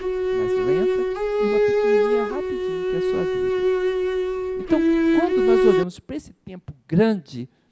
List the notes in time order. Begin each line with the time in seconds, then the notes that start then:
0.00 F#4
1.15 G#4
2.29 F#4
4.68 E4
5.27 F#4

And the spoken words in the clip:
mais lenta, e uma pequenininha rapidinho, que é a sua vida. Então, quando nós olhamos para esse tempo grande,